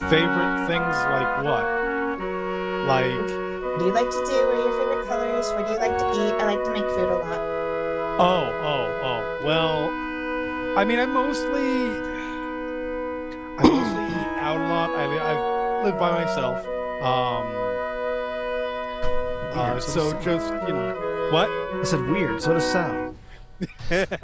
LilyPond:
<<
  \new Staff \with { instrumentName = "flute" } { \time 4/4 \tempo 4 = 83 ais'4 b'4 cis''2~ | cis''4 dis''2 e''4 | fis''8 e''8 dis''4 e''2~ | e''4 fis''2.~ |
fis''2. gis''4~ | gis''4 fis''4 e''4 dis''4~ | dis''1 | e''4 dis''8 cis''4. b'4 | }
  \new Staff \with { instrumentName = "oboe" } { \time 4/4 fis'4 f'4 fis'4 ais'4~ | ais'4 b'2. | cis''4 b'2.~ | b'1~ |
b'1 | cis''2 ais'4 b'4~ | b'1~ | b'8 ais'8 b'4. ais'8 fis'4 | }
  \new Staff \with { instrumentName = "clarinet" } { \time 4/4 cis'4 b4 ais8 cis'8 fis'4~ | fis'2. gis'4 | fis'2 gis'2~ | gis'4 dis'2.~ |
dis'2. e'4~ | e'4 fis'2.~ | fis'1 | e'8 fis'8 gis'4 fis'8. e'16 dis'4 | }
  \new Staff \with { instrumentName = "bassoon" } { \time 4/4 fis4 gis4 ais4 fis4~ | fis4 b4 ais4 gis4 | ais4 b4 e2~ | e4 b2.~ |
b2. e'8 dis'8 | cis'8 b8 ais4 fis4 b4~ | b2. e'8 dis'8 | gis8 fis8 e4 fis4 b,4 | }
>>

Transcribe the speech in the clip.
favorite things like what? Like, What do you like to do? What are your favorite colors? What do you like to eat? I like to make food a lot. oh, oh, oh. Well, I mean, I mostly, I mostly eat out a lot. I li- I've lived by myself. Um, uh, so so just you know what? I said weird. So does Sal.